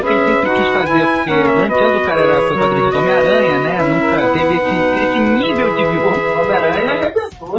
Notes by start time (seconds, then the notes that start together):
0.00 C#4 G#4 B4 E5
0.43 D#4 F#4 F#5
0.85 E4 G#5
1.26 A#3 C#4 C#5 F#5
1.47 E5
1.66 B3 F#4 B4 D#5
2.10 E3 G#4 C#5
2.51 F#3 F#4 A#4
2.91 B3 B4 D#5
3.76 C#4 E4 E5
4.00 A#4
4.17 B3 B4 F#5
4.59 B2 D#4
5.42 E3 G#4 E5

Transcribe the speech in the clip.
o que ele sempre quis fazer, porque durante anos o cara era, foi quadrinista do Homem-Aranha, né? Nunca teve esse, esse nível de vi- Pô, o Homem-Aranha arrebentou.